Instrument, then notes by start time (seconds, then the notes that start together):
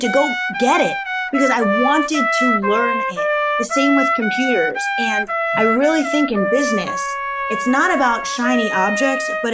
trumpet
0.02 F#5
0.53 G5
1.05 F#5
1.33 E5
1.60 D5
2.13 E5
2.62 C5
3.16 D5
3.69 E5
4.21 F#5
4.74 G5
5.27 E5
5.81 F#5
6.03 E5
6.34 D5
6.85 C#5
8.42 D#5